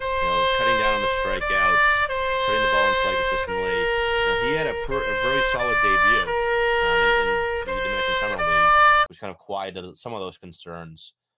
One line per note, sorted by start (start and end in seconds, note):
0.00 1.40 C5
1.40 2.08 D5
2.08 3.47 C5
3.47 4.86 A#4
4.90 5.58 C5
5.58 6.26 D5
6.26 7.65 A#4
7.66 8.36 C5
8.38 9.06 D5